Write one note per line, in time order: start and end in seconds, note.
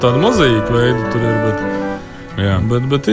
0.00 0.20 B3
0.00 0.41 F#4
0.00 0.80 B4
0.00 0.81 D5
0.20 0.40 A3
0.42 0.60 G#3
0.42 1.20 E4
0.60 0.79 E3
0.79 0.99 A3
0.79 1.79 A4
0.79 1.21 C#5
1.00 1.18 G3
1.18 1.38 F#3
1.18 2.00 D4
1.18 1.60 D5
1.41 1.58 D3
1.58 1.98 G3
1.58 2.00 B4
1.79 1.99 G4